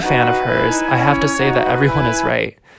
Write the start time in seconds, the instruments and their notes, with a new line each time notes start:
0.00 bassoon D#4, clarinet F#4, oboe B4, flute F#5
0.44 bassoon E4, clarinet E4, flute G#5
0.68 bassoon D#4
0.92 bassoon C#4, oboe C#5
1.37 bassoon D#4, clarinet F#4, flute F#5
1.63 oboe B4
1.85 clarinet E4, bassoon E4, flute G#5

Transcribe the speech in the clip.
fan of hers, I have to say that everyone is right.